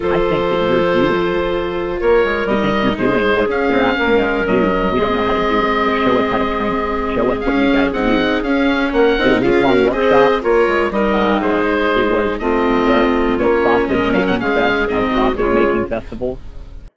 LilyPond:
<<
  \new Staff \with { instrumentName = "oboe" } { \time 4/4 \tempo 4 = 121 c''1 | cis''4 dis''4 c''4 f''4~ | f''4 dis''2.~ | dis''2. f''4 |
fis''4 f''4 fis''4 f''4 | dis''4 cis''4 dis''4 c''4~ | c''4 dis''2 cis''4 | dis''8 f''16 fis''16 f''4 dis''4 cis''4 | }
  \new Staff \with { instrumentName = "clarinet" } { \time 4/4 a'1 | ais'2 gis'2 | ais'2 gis'2~ | gis'1~ |
gis'2 ais'4 gis'8 ais'8 | c''4 f'4 ais'4 gis'4~ | gis'4 f'2. | ais'4 gis'4. fis'8 f'4 | }
  \new Staff \with { instrumentName = "viola" } { \time 4/4 f'1~ | f'4 dis'2 cis'4~ | cis'2 c'2~ | c'2. cis'4 |
dis'4 cis'4. dis'8 f'8 fis'8 | gis'4 ais'4 dis'2~ | dis'4 c'2 cis'4~ | cis'2 c'4 gis4 | }
  \new Staff \with { instrumentName = "bassoon" } { \time 4/4 f1 | ais8 gis8 g4 gis4 cis'8 c'8 | ais8 gis8 fis4 gis2~ | gis2. cis'4 |
c'4 cis'4 ais8 c'8 cis'4 | c'4 ais8 gis8 g4 gis4~ | gis4 a2 ais4 | gis8 fis8 gis4 gis,4 cis4 | }
>>